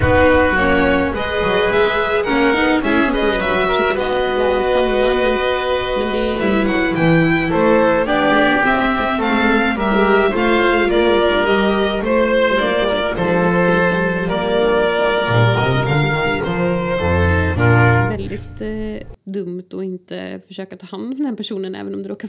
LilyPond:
<<
  \new Staff \with { instrumentName = "violin" } { \time 4/4 \tempo 4 = 106 b'4 cis''4 dis''4 e''4 | fis''4 e''8 dis''8 e''4 dis''4~ | dis''2.~ dis''16 e''8 fis''16~ | fis''16 g''4 c''4 d''4 e''8.~ |
e''16 f''4 e''4 f''4 d''8.~ | d''16 dis''4 c''4 d''4 c''8.~ | c''4~ c''16 d''2~ d''16 dis''8 | f''4 c''2 ais'4 | }
  \new Staff \with { instrumentName = "oboe" } { \time 4/4 fis'2 b'2 | ais'4 gis'8 b'4 ais'8 b'4~ | b'1~ | b'4~ b'16 a'4 g'4.~ g'16~ |
g'16 a'4 ais'4 c''4 ais'8.~ | ais'4~ ais'16 c''4. ais'8 a'8.~ | a'4~ a'16 ais'2~ ais'8.~ | ais'2 a'4 f'4 | }
  \new Staff \with { instrumentName = "viola" } { \time 4/4 dis'4 cis'4 gis'2 | cis'8 dis'8 e'8 gis'8 fis'2~ | fis'2.~ fis'16 e'8.~ | e'2~ e'16 d'4 c'8.~ |
c'4~ c'16 g'4 f'4.~ f'16~ | f'16 g'4 f'2~ f'8.~ | f'1~ | f'2~ f'8 dis'8 d'4 | }
  \new Staff \with { instrumentName = "double bass" } { \time 4/4 b4 ais4 gis8 fis8 gis4 | ais8 b8 cis'4 fis4 b4~ | b2.~ b16 g8 fis16~ | fis16 e4 a4 b4 c'8.~ |
c'16 a4 g4 a4 ais8.~ | ais16 g4 a4 ais4 f8.~ | f4~ f16 ais4.~ ais16 ais,8 c8 | d8 dis8 f4 f,4 ais,4 | }
>>